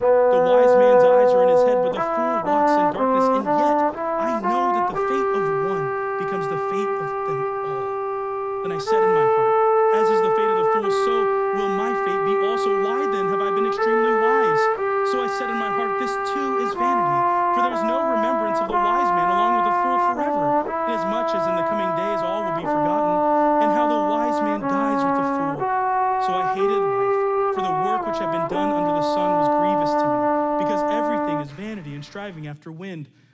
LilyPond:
\new Staff \with { instrumentName = "trombone" } { \time 4/4 \tempo 4 = 61 b2 e'8 d'8 c'8 d'8 | e'8 f'8 g'2.~ | g'4 a'2 g'4~ | g'2 a'4 g'4~ |
g'4 f'4 e'4 f'4~ | f'8 d'8 e'2 d'4~ | d'4 cis'4 fis'4 g'4 | fis'8 e'8 d'2. | }